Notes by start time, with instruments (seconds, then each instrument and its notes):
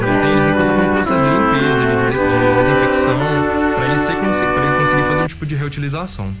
0.00 cello G3, saxophone D4, trumpet G4, oboe B4
0.55 trumpet F#4
1.05 cello A3, saxophone C4, trumpet E4, oboe C5
1.60 trumpet F#4
2.11 cello B3, saxophone D4, trumpet G4, oboe B4
2.66 cello C4
3.16 cello D4, trumpet F#4, oboe A4
4.23 cello B3, oboe D5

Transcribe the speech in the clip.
Né? É. Eles, têm, eles, têm, que passar por um processo de limpeza, de, de, de desinfecção, para ele, ser, ele conseguir fazer um tipo de reutilização.